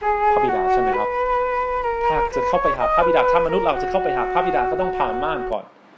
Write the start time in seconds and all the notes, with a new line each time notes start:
0.01 G#4
0.47 F#4
0.92 B4
1.83 A#4
2.32 B4
2.53 C#5
2.79 D#5
3.01 B4
3.47 A#4
3.71 F#4